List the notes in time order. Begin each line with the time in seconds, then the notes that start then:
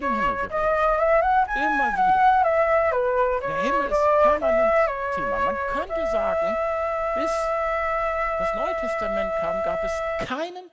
0.01 C#5
0.50 D#5
0.98 E5
1.21 F#5
1.47 G#5
1.95 F#5
2.43 E5
2.91 B4
3.40 C#5
3.90 D5
4.41 E5
4.86 C#5
5.88 E5